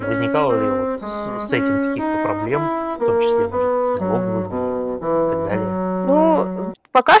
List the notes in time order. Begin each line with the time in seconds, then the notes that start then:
0.00 C#4
0.47 C4
1.01 G#3
1.48 C#4
1.97 D#4
2.52 E4
2.99 A#3
3.50 B3
3.99 F#3
4.48 B2
5.00 E3
5.50 F#3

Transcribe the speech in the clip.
не возникало ли вот с этим каких-то проблем, в том числе, может, с налоговыми и так далее? Ну, пока